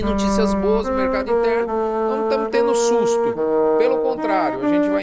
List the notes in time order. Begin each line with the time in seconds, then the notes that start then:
0.02 G3
0.82 C4
1.27 A#3
1.66 A3
2.52 A#3
3.34 D#3
4.16 D#4
4.60 D4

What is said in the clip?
notícias boas no mercado interno, não estamos tendo susto. Pelo contrário, a gente vai